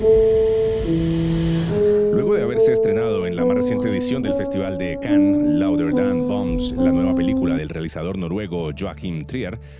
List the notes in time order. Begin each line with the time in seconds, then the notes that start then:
0.00 A3
0.84 E3
1.69 G#3
2.52 A3
3.37 B3
4.24 C#4
5.07 D4
5.91 B3
6.77 C4